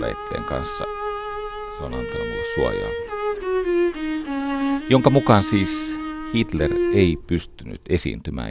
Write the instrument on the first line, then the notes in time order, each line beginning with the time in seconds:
viola
0.00 G#4
1.91 A#4
3.08 G#4
3.42 F#4
3.64 F4
3.94 D#4
4.26 C#4
4.80 D#4
6.59 F4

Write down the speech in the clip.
väitteen kanssa. Se on antanut mulle suojaa. Jonka mukaan siis Hitler ei pystynyt esiintymään